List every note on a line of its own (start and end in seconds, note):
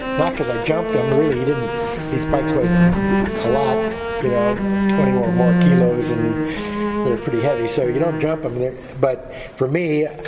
0.00 0.33 C4
0.36 0.66 A#3
0.66 1.32 A3
1.33 1.96 A#3
1.96 2.61 D#3
2.61 2.93 F3
2.93 3.25 G3
3.27 3.91 A3
3.91 4.24 A#3
4.24 4.56 G#3
4.58 5.23 G3
5.25 5.88 F3
5.88 6.53 D#3
6.55 7.17 G#3
7.17 7.82 A#3
7.82 8.47 D#3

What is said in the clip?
not because I jumped them, really, didn't. These bikes weighed a lot, you know, 20 or more kilos, and they're pretty heavy. So you don't jump them. But for me,